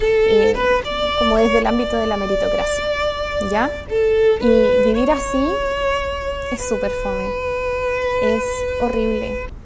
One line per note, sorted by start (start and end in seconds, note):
0.00 0.54 A4
0.54 0.82 B4
0.84 1.36 D5
1.36 1.64 C#5
1.65 3.86 D5
3.89 4.40 A4
4.40 4.94 B4
4.94 6.58 C#5
6.58 9.47 B4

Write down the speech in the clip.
eh, como desde el ámbito de la meritocracia, ¿ya? Y vivir así es súper fome, es horrible,